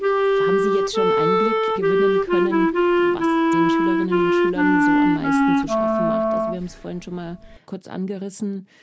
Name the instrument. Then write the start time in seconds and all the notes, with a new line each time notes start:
clarinet
0.00 G4
0.93 A4
1.80 G4
2.27 F4
2.49 E4
2.72 F4
3.17 E4
4.08 F4
4.53 D4
5.19 C#4
5.66 A3